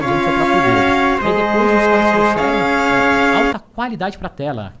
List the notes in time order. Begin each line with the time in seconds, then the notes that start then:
0.00 C#4 F4 C#5 F5
0.59 F#4
1.17 G#3 G#4 C5 D#5
2.35 C#4 C#5 F5